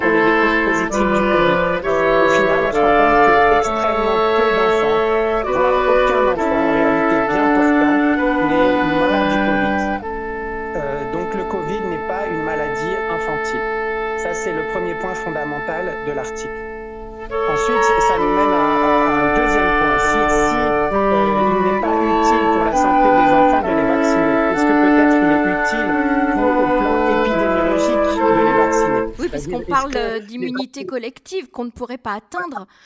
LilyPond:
<<
  \new Staff \with { instrumentName = "flute" } { \time 4/4 \tempo 4 = 66 c''4 d''4 e''4 f''4 | e''2 d''4 e''4 | fis''2 g''4 e''4~ | e''1~ |
e''2.~ e''8 ais''8 | b''4 fis''2 b''4 | a''4 g''4 e''4 fis''4~ | fis''2 e''8 d''8 c''4 | }
  \new Staff \with { instrumentName = "oboe" } { \time 4/4 a'4 b'4 cis''4 d''4 | cis''2 b'4 a'4~ | a'4 b'2 a'4~ | a'1~ |
a'2. cis''4 | d''1 | cis''4 b'4 a'2~ | a'4 b'2 a'4 | }
  \new Staff \with { instrumentName = "clarinet" } { \time 4/4 e'4 f'4 g'4 a'4~ | a'2 fis'4 e'4 | d'2. cis'4~ | cis'1~ |
cis'2. a'4~ | a'2. g'8 fis'8 | e'4 d'4 e'4 d'4~ | d'2 e'2 | }
  \new Staff \with { instrumentName = "bassoon" } { \time 4/4 a4 g8 f8 e4 d4 | a2 b4 cis'4 | d'4 b4 g4 a4~ | a1~ |
a1 | d'2 d4 g4 | a4 b4 cis'4 d'4~ | d'8 cis'8 b8 a8 gis4 a4 | }
>>